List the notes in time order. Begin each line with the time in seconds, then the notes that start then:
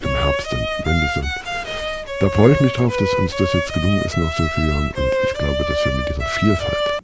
0.02 C#5
0.44 D#5
0.84 F5
1.22 F#5
1.45 F5
1.64 D#5
2.06 C#5
2.87 B4
3.31 C#5
3.69 D#5
4.10 E5
4.94 C5
5.34 D5
6.20 E5
6.60 D5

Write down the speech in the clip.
im Herbst dann Mendelssohn. Da freue ich mich drauf, dass uns das jetzt gelungen ist nach so vielen Jahren und ich glaube, dass wir mit dieser Vielfalt